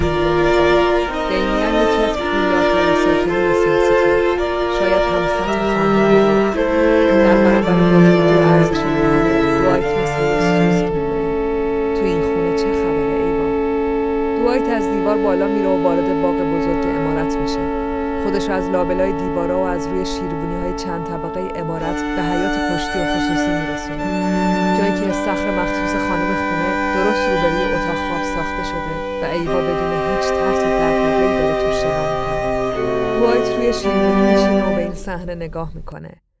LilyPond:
<<
  \new Staff \with { instrumentName = "violin" } { \time 4/4 \tempo 4 = 55 d''4 dis''4 d''4 c''4 | d''4 e''4 c''4 d''4 | e''4 f''4 e''2~ | e''1~ |
e''1 | fis''2 a''4 g''4~ | g''2. dis''4~ | dis''2. d''4 | }
  \new Staff \with { instrumentName = "violin" } { \time 4/4 ais'4. a'8 ais'4 a'4 | ais'2 a'2~ | a'1~ | a'1~ |
a'1~ | a'2. b'4~ | b'2. g'4~ | g'2 fis'4 g'4 | }
  \new Staff \with { instrumentName = "viola" } { \time 4/4 f'4 dis'4 f'2~ | f'4 g'4 e'4 f'4 | e'4 d'4 cis'2~ | cis'1~ |
cis'1 | d'1~ | d'2. c'4~ | c'2 a4 b4 | }
  \new Staff \with { instrumentName = "cello" } { \time 4/4 ais4 c'4 d'8 dis'8 f'4 | ais4 g4 a8 g8 f8 e8 | d8 cis8 d8 f8 a2~ | a1~ |
a1 | d'2 fis4 g4~ | g2. c'4~ | c'4 c2 g4 | }
>>